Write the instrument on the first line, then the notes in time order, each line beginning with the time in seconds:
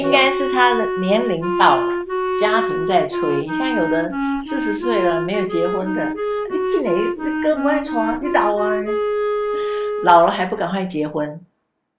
clarinet
0.00 F#4
1.39 F4
2.05 F#4
3.09 F4
3.45 D#4
4.08 C#4
4.45 D#4
4.79 F4
5.30 F#4
5.47 G#4
5.81 D#4
6.14 G#4
6.47 F#4
6.82 F4
7.15 D#4
7.51 C#4
7.83 D#4
8.21 F4
8.54 F#4
8.83 G#4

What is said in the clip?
应该是他的年龄到了，家庭在催。像有的四十岁了没有结婚的，你今年你哥不爱穿，你老啊？老了还不赶快结婚？